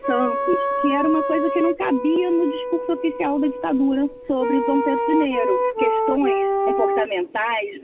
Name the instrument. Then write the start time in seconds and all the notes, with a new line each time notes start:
saxophone
0.00 C#5
1.75 B4
4.38 A#4
5.29 B4
5.73 A4
6.18 G4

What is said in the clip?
Santos, que era uma coisa que não cabia no discurso oficial da ditadura sobre o Dom Pedro I. Questões comportamentais,